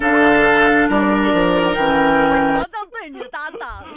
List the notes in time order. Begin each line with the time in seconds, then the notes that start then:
0.00 D3 D4 A4 F5
0.88 G3 A#4 D5
1.33 F3
1.74 E3 C#4 G5